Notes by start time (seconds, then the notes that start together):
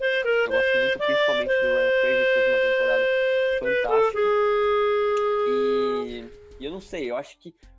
0.00 C5
0.24 A#4
0.49 C5
0.99 D5
1.46 C5
3.63 B4
3.88 A4
4.13 G#4